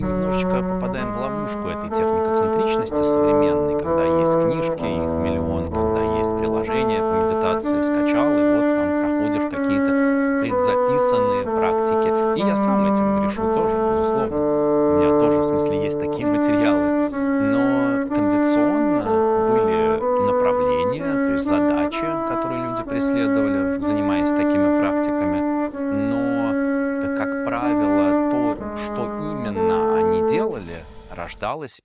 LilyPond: \new Staff \with { instrumentName = "bassoon" } { \time 4/4 \tempo 4 = 63 fis4 gis4 a4 d4 | e4 e,4 a,4 a4 | d'2 cis'4 b4 | a4 g4 a4 d4~ |
d4 d'4 cis'4 d'4 | a4 b4 cis'8 d'8 e'4 | cis'4 d'2 cis'4~ | cis'4 d'4 gis4 a4 | }